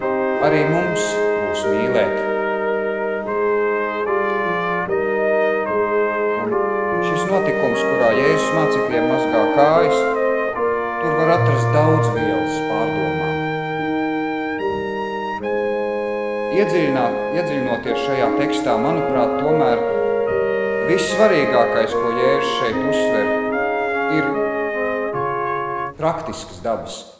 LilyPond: <<
  \new Staff \with { instrumentName = "trumpet" } { \time 4/4 \tempo 4 = 74 c''2 ais'2 | c''4 d''4 dis''4 c''4 | d''4 dis''2 g''4 | f''8 dis''8 d''2 g''4~ |
g''2 ais''4 gis''4~ | gis''2 f''2~ | f''4 dis''2 cis''4 | dis''4 f''4 dis''4 cis''4 | }
  \new Staff \with { instrumentName = "horn" } { \time 4/4 g'4 gis'4 ais'2 | gis'2 ais'4 gis'4~ | gis'4 ais'4 gis'4 ais'4 | c''4 ais'2.~ |
ais'2. c''4~ | c''2 gis'4 cis''4~ | cis''2 c''4 ais'4 | gis'1 | }
  \new Staff \with { instrumentName = "trombone" } { \time 4/4 dis'1~ | dis'4 f'4 dis'2 | f'4 dis'8 cis'8 c'4 dis'8 d'8 | c'4 f'2 dis'4~ |
dis'1~ | dis'2 cis'4 gis'4 | ais'2 gis'4 f'4 | dis'4. cis'4 c'8 f'4 | }
  \new Staff \with { instrumentName = "tuba" } { \time 4/4 c'8 ais8 gis4 g2 | gis4 g8 f8 g4 gis4 | g8 f8 g4 gis4 dis'4 | a4 ais4 ais,4 dis4~ |
dis4 dis'4 g4 gis4~ | gis2 cis'8 dis'8 cis'8 c'8 | ais8 gis8 g4 gis4 ais4 | c'4 cis'4 gis4 cis4 | }
>>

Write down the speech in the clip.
arī mums būs mīlēt. Un šis notikums, kurā Jēzus mācekļiem mazgā kājas, tur var atrast daudz vielas pārdomām. Iedziļinoties šajā tekstā, manuprāt, tomēr vissvarīgākais, ko Jēzus šeit uzsver, ir praktisks dabas